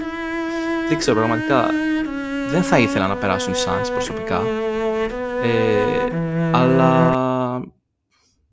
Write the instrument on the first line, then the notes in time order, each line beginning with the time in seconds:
cello
0.00 E4
1.03 D#4
2.04 C#4
3.04 B3
4.08 A3
5.10 B3
6.11 E3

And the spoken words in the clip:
Δεν ξέρω πραγματικά δεν θα ήθελα να περάσουν οι Suns προσωπικά ε, αλλά